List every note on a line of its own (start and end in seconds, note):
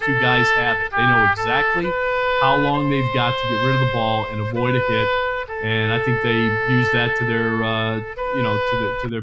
0.00 0.90 A4
0.91 1.36 G4
1.36 1.81 A4
1.83 2.72 B4
2.72 4.54 C5
4.55 5.45 B4
5.48 8.16 A4
8.16 9.07 B4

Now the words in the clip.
two guys have it. They know exactly how long they've got to get rid of the ball and avoid a hit, and I think they use that to their uh, you know to their to their